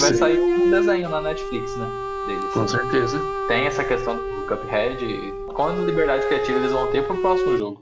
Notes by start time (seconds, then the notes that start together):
0.00 F4
1.04 G4
5.61 G#4
7.12 F#4